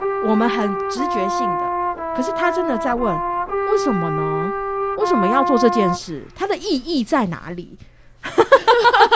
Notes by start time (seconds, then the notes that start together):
0.00 G4
0.97 F4
1.96 E4
2.97 F4
3.49 G4
5.00 F4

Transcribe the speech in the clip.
我们很直觉性的。可是他真的在问为什么呢？为什么要做这件事？它的意义在哪里？